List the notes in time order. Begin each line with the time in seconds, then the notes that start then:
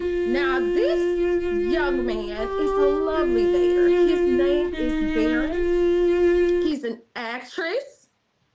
0.00 F4
2.36 G4
3.14 F4
4.72 D#4
5.52 F4